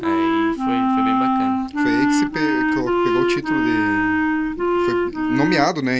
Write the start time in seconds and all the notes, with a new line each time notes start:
0.00 E4
0.55 C4
1.73 D4
2.30 D#4
2.83 F4
3.41 D#4
4.56 F4
5.11 D#4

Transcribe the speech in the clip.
Aí foi, foi bem bacana. Foi aí que você pegou o título de... Foi nomeado, né?